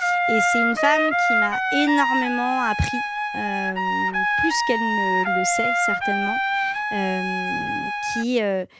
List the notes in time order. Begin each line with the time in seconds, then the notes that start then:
0.00 F5
0.75 D#5
1.11 F5
1.51 F#5
1.86 A#5
2.24 G#5
3.75 A#5
4.12 G#5
4.50 A#5
5.25 F5
6.00 G5
6.74 G#5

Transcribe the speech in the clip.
Et c'est une femme qui m'a énormément appris. euh, plus qu'elle ne le sait certainement, euh, qui